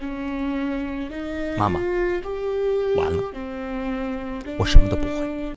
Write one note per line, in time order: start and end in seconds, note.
0.00 1.10 C#4
1.10 1.65 D#4
1.66 2.22 F4
2.23 3.33 G4
3.33 4.44 C4
4.45 5.55 D4